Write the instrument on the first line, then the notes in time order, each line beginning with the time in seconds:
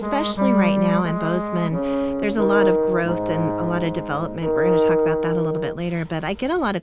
bassoon
0.00 G#3
0.36 G3
1.03 G#3
1.70 C#3
2.36 D#3
3.03 G#2
4.40 D#3